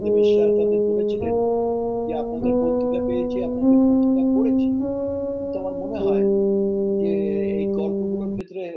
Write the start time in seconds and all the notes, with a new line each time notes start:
0.00 G#3
1.20 A#3
2.42 B3
3.61 C4
4.79 C#4
5.98 G3